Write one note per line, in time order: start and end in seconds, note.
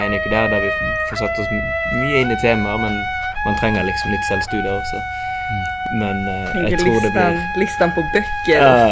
0.00 1.11 D#5
1.15 2.22 E5
2.22 3.33 F#5
3.34 4.45 G#5
4.46 6.69 F#5
6.71 8.89 G#5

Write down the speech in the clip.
en uke der der vi får sette oss mye inn i temaer, men man trenger liksom litt selvstudier også. Men eh, jeg tror det listan, blir listan på böcker och